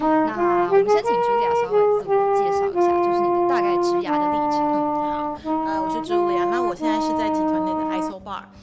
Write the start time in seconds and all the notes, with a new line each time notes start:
0.00 D#4
0.34 F4
0.67 G4
0.83 G#4
1.03 A#4
1.68 G#4
2.04 G4
2.70 F4
4.03 D4
5.41 D#4
6.05 F4
6.77 D#4